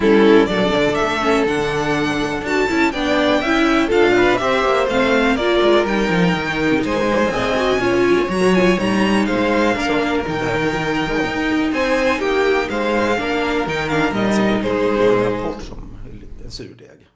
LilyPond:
<<
  \new Staff \with { instrumentName = "violin" } { \time 4/4 \tempo 4 = 123 a'4 d''4 e''4 fis''4~ | fis''4 a''4 g''2 | f''4 e''4 f''4 d''4 | g''2 gis''2~ |
gis''4 ais''8 gis''8 ais''4 f''4~ | f''4 g''2. | gis''4 g''4 f''2 | g''8 f''8 dis''4 c''2 | }
  \new Staff \with { instrumentName = "violin" } { \time 4/4 e'4 a'2.~ | a'2 d''4 e''4 | a'8 b'8 c''2 ais'4~ | ais'2 c''4 dis''4 |
cis''2. c''4 | ais'1 | c''4 g'4 c''4 ais'4~ | ais'2 gis'2 | }
  \new Staff \with { instrumentName = "viola" } { \time 4/4 cis'4 d'4. cis'8 d'4~ | d'4 fis'8 e'8 d'4 e'4 | f'4 g'4 c'4 f'4 | dis'2. gis'8 fis'8 |
f'4 fis'8 f'8 dis'2 | d'4 dis'2.~ | dis'2. d'4 | dis'8 d'8 dis'2. | }
  \new Staff \with { instrumentName = "cello" } { \time 4/4 g4 fis8 d8 a4 d4~ | d4 d'8 cis'8 b4 cis'4 | d'4 c'8 ais8 a4 ais8 gis8 | g8 f8 dis4 gis4 c'4 |
cis'4 fis4 g4 gis4 | ais4 dis2 dis'4 | c'4 ais4 gis4 ais4 | dis4 g4 gis2 | }
>>